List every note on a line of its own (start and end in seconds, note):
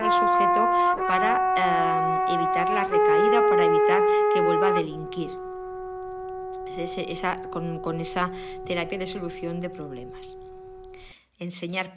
0.00 0.97 F4
0.98 2.91 F#4
2.91 4.83 G#4
4.83 11.12 F#4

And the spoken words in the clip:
al sujeto para eh, evitar la recaída, para evitar que vuelva a delinquir. con esa terapia de solución de problemas enseñar